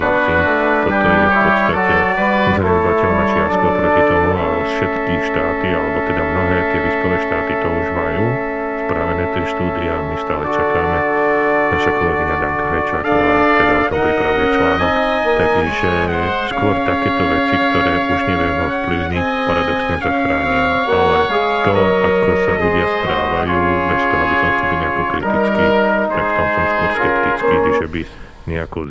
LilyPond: <<
  \new Staff \with { instrumentName = "trumpet" } { \time 4/4 \tempo 4 = 69 b'4. cis''8 d''4 cis''4 | d''4 e''2.~ | e''1 | d''2. f''4 |
fis''4 gis''4. fis''8 f''4~ | f''4. fis''8 gis''4 f''4 | fis''8 f''8 dis''2 cis''4~ | cis''4 ais'4 c''4 ais'8 c''16 cis''16 | }
  \new Staff \with { instrumentName = "oboe" } { \time 4/4 fis'4 g'4 a'8 b'8 a'4~ | a'1~ | a'1~ | a'2. d''4 |
dis''2 cis''8 c''8 cis''4~ | cis''2 dis''4 cis''4~ | cis''2 c''4 gis'4~ | gis'4 ais'4 gis'2 | }
  \new Staff \with { instrumentName = "trombone" } { \time 4/4 d'4. e'8 fis'4 e'4 | d'4 cis'2.~ | cis'1 | fis'2. a'4 |
ais'4 dis'4 gis'2~ | gis'1 | fis'8 gis'8 ais'4 gis'8 fis'8 f'4~ | f'4 dis'2 f'8 cis'8 | }
  \new Staff \with { instrumentName = "bassoon" } { \time 4/4 b8 a8 g4 fis8 g8 a8 g8 | fis8 d8 a2.~ | a1 | d2. d'4 |
dis'8 cis'8 c'8 ais8 gis4 cis'4~ | cis'2 c'4 cis'8 c'8 | ais8 gis8 fis4 gis4 cis4~ | cis4 g4 gis4 cis8 ais8 | }
>>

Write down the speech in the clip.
vakcín. Toto je v podstate zanedbateľná čiastka proti tomu a všetky štáty, alebo teda mnohé tie vyspelé štáty to už majú spravené tie štúdie a my stále čakáme. Naša kolegyňa Danka Hajčáková teda o tom pripravuje článok. Takže skôr takéto veci, ktoré už nevieme ovplyvniť, paradoxne zachránia. Ale to, ako sa ľudia správajú, bez toho, aby som chcel byť nejako kritický, tak v tom som skôr skeptický, že by nejakou